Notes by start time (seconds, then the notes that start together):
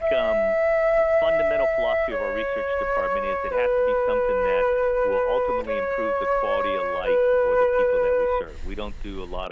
0.00 E5
2.10 C#5
3.51 B4
5.66 C#5
7.04 B4